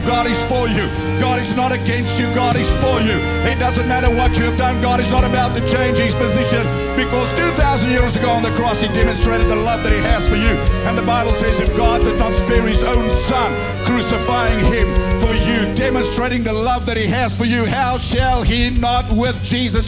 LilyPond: <<
  \new Staff \with { instrumentName = "violin" } { \time 4/4 \tempo 4 = 118 f''4 g''2. | f''4 dis''4 f''4 g''4~ | g''4 dis''2 c''4 | dis''4 f''2 fis''4 |
gis''2. fis''4 | f''4 dis''2 cis''4~ | cis''4 dis''4 f''4 fis''8 f''8 | dis''4 cis''4 dis''4 b'4 | }
  \new Staff \with { instrumentName = "violin" } { \time 4/4 ais'1~ | ais'8. gis'16 g'8 dis'8 ais'2~ | ais'2. gis'4 | c''4 cis''2. |
c''8 cis''8 dis''8 c''8 cis''4 dis''4~ | dis''8 cis''4. c''4 gis'4 | ais'4 b'2 cis''4~ | cis''8 b'8 ais'2 gis'4 | }
  \new Staff \with { instrumentName = "viola" } { \time 4/4 d'4 dis'2. | d'4 dis'8 gis'8 d'4 dis'4~ | dis'1 | gis'2. ais'4 |
dis'4 gis'8 fis'8 f'4 dis'4 | f'8 gis'8 ais'8 dis'8 gis'8 fis'8 f'4 | fis'2 gis'4 fis'4~ | fis'2 dis'2 | }
  \new Staff \with { instrumentName = "cello" } { \time 4/4 ais4 dis2. | ais4 c'4 ais4 dis'4 | dis4 g2 gis4~ | gis4 cis'4 c'4 ais4 |
gis8 ais8 c'8 gis8 ais4 c'4 | cis'4 fis4 gis4 cis4 | fis4 b4 ais8 gis8 ais4 | b4 fis4 g4 gis4 | }
>>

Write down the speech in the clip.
God is for you. God is not against you. God is for you. It doesn't matter what you have done. God is not about to change his position because 2,000 years ago on the cross, he demonstrated the love that he has for you. And the Bible says, if God did not spare his own son, crucifying him for you, demonstrating the love that he has for you, how shall he not with Jesus